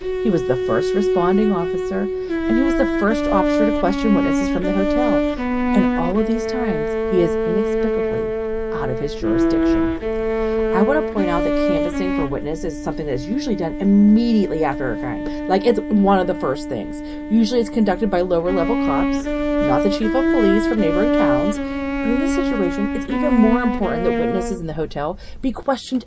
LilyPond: \new Staff \with { instrumentName = "viola" } { \time 4/4 \tempo 4 = 78 fis'2. e'4 | d'4 cis'4 d'4 b4 | a1 | e4 a4. d'4 cis'8 |
d'1~ | d'1 | cis'4 d'4 e'4 d'4 | cis'2 b4 ais4 | }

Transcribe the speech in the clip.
He was the first responding officer, and he was the first officer to question witnesses from the hotel. And all of these times, he is inexplicably out of his jurisdiction. I want to point out that canvassing for witnesses is something that is usually done immediately after a crime. Like it's one of the first things. Usually it's conducted by lower level cops, not the chief of police from neighboring towns. But in this situation, it's even more important that witnesses in the hotel be questioned